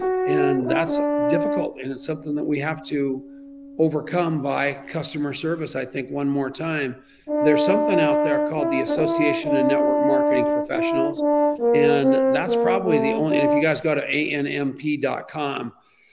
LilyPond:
\new Staff \with { instrumentName = "horn" } { \time 4/4 \tempo 4 = 140 fis'4. e'8 d'2 | cis'1~ | cis'1~ | cis'1~ |
cis'4 d'2. | e'8. d'16 e'4 d'2~ | d'4 e'4 d'4 ais4 | c'4 ais4 a4 d'4 | }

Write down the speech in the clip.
And that's difficult, and it's something that we have to overcome by customer service. I think one more time, there's something out there called the Association of Network Marketing Professionals. And that's probably the only, and if you guys go to anmp.com,